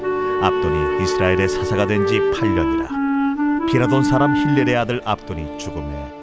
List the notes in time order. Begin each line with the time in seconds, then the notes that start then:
0.00 F#4
1.92 G4
2.36 E4
2.89 C#4
3.35 D4
3.58 E4
3.82 D4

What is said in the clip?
압돈이 이스라엘의 사사가 된 지 8년이라. 비라돈 사람 힐렐의 아들 압돈이 죽음에